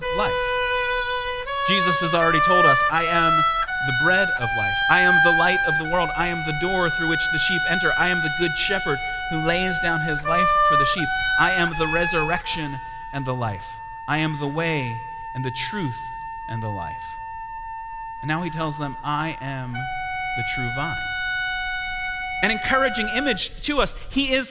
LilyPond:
\new Staff \with { instrumentName = "oboe" } { \time 4/4 \tempo 4 = 82 b'2 cis''4 d''4 | e''4 fis''4 g''2 | fis''1~ | fis''2 d''4 fis''4 |
gis''4 a''2.~ | a''1~ | a''2. fis''4~ | fis''1 | }